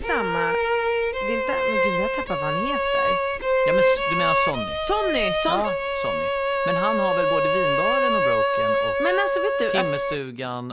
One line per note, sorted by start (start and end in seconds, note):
0.02 1.12 A#4
1.12 2.25 C5
2.26 3.40 C#5
3.41 3.96 C5
3.96 4.53 C#5
4.53 5.63 D#5
5.63 10.16 C#5